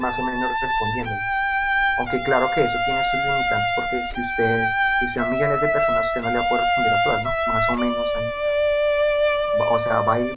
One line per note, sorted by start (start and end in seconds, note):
0.00 1.03 A5
1.04 2.06 G5
2.06 4.13 F5
4.14 5.17 G5
5.19 6.22 E5
6.22 7.24 F5
7.24 7.76 E5
7.77 10.34 D5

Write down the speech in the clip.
más o menos respondiéndole. Aunque claro que eso tiene sus limitantes porque si usted, si son millones de personas, usted no le va a poder responder a todas, ¿no? Más o menos hay o sea, va a ir